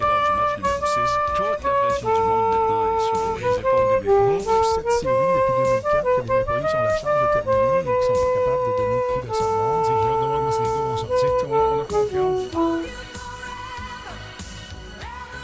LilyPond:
\new Staff \with { instrumentName = "saxophone" } { \time 4/4 \tempo 4 = 149 d''4. cis''8 d''2 | cis''4 a'2.~ | a'8 b'8 c''4 g'4 a'4 | ais'8 c''2 d''8 b'8 c''8 |
d''8 dis''4 d''4 c''4 b'8~ | b'2. a'4~ | a'2.~ a'8 b'8~ | b'8 a'4 gis'8 fis'4 e'4 | }